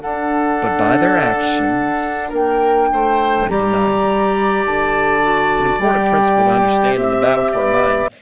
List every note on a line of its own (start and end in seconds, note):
0.00 3.48 D4
0.00 2.32 D4
0.00 2.29 A4
0.00 2.31 F#5
2.29 2.90 A#3
2.29 2.86 A#4
2.29 3.48 G5
2.92 3.49 A3
2.92 3.50 C5
3.48 4.64 G3
3.48 5.21 G4
3.48 6.95 D5
3.48 4.64 A#5
4.65 5.78 D3
4.65 5.80 A5
5.22 5.80 F#4
5.78 6.93 G3
5.78 8.08 G4
5.78 6.96 G5
6.95 7.53 C4
6.95 7.51 E5
6.95 8.08 E5
7.51 8.08 B3
7.51 8.08 D5